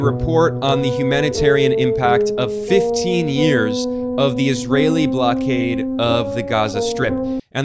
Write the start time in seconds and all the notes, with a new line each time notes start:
0.01 B2
0.67 B3
1.35 A3
2.02 G#3
2.68 A#3
3.35 B3
4.69 C4
6.07 C#4
6.74 A#3
7.08 C4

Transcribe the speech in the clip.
report on the humanitarian impact of 15 years of the Israeli blockade of the Gaza Strip. And